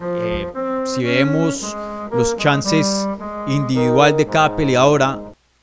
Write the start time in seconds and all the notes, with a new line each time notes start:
0.00 F3
0.53 C4
1.02 C#4
1.61 G#3
2.10 A#3
2.37 G#3
2.63 G3
3.19 G#3
3.73 D#3
4.25 G#2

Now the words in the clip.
Eh, si vemos los chances individual de cada peleadora,